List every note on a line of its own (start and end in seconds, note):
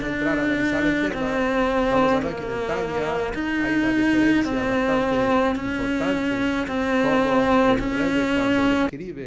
0.00 1.11 D4
1.13 2.22 C4
2.22 3.33 A#3
3.33 4.44 D#4
4.44 5.55 C4
5.56 6.67 C#4
6.67 7.78 C4
7.78 8.89 C#4